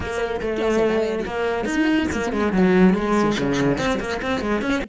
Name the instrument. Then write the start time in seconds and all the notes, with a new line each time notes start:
cello
0.00 A#3
0.41 A3
1.25 A#3
1.65 D#4
2.11 A#3
2.32 G#3
2.52 F#3
2.94 G#3
3.37 C#3
3.78 C4
4.00 A#3
4.22 C4
4.41 G#3
4.61 C#4